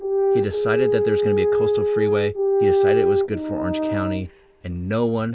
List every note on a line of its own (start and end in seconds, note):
0.00 0.47 G4
0.50 2.34 G#4
2.34 3.28 G4
3.31 4.24 D#4